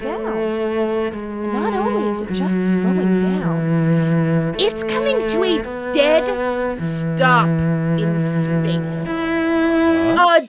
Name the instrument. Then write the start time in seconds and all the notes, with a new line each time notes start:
cello
0.00 A3
1.12 G#3
2.28 F#3
3.40 E3
4.53 A3
5.64 B3
6.79 E3
9.05 E4